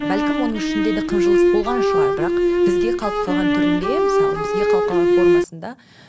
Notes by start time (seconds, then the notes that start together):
0.00 D4
0.53 D#4
1.09 F4
1.65 G4
2.17 F4
3.02 G#4
3.27 D4
3.82 G4
4.35 G#4
4.91 F4